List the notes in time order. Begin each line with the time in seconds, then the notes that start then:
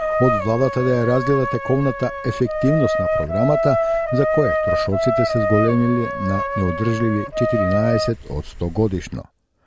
0.00 D#5
0.40 C#5
2.44 D#5
3.28 E5
4.06 D#5
4.91 E5
5.28 D#5
5.68 C#5
7.32 D#5